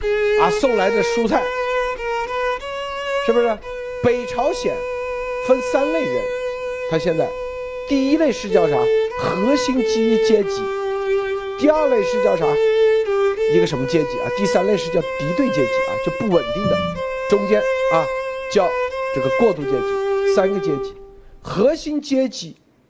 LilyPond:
\new Staff \with { instrumentName = "violin" } { \time 4/4 \tempo 4 = 92 gis'4 ais'4 b'4 ais'8 b'8 | cis''4. b'2~ b'8~ | b'1~ | b'4 a'4 b'4 a'4 |
g'2 b'4 a'4 | g'8 a'8 b'2 c''4~ | c''4 d''4 c''2~ | c''8 b'8 c''4 g'2 | }